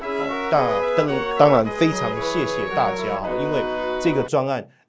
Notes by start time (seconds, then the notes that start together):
0.00 C#4 E4 G#4 E5
0.28 F#4 A#4
0.52 B3 G#4 B4 D#5
0.81 E5
1.07 A#3 F#4 C#5 F#5
1.35 E5
1.61 G#3 G#4 B4 D#5
1.90 F#3
2.15 E3 C#5
2.65 F#3 F#4 A#4
2.97 E4
3.21 B2 D#4 F#4 B4